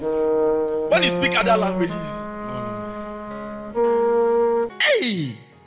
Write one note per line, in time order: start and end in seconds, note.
0.00 0.91 D#3
0.91 1.38 F3
1.40 1.87 F#3
1.87 3.73 G#3
3.73 4.67 A#3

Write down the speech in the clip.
When you speak other languages, no, no, no. Hey,